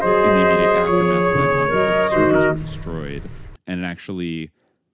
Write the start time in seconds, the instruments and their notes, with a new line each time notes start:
0.00 tuba F#3, clarinet G#4, trumpet C5, flute D#5
0.86 tuba F3, trumpet C#5, flute C#5
1.34 tuba C#3
1.67 tuba F#3, clarinet A#4, flute D#5
2.11 tuba D#3, clarinet F#4, trumpet C5
2.34 trumpet A#4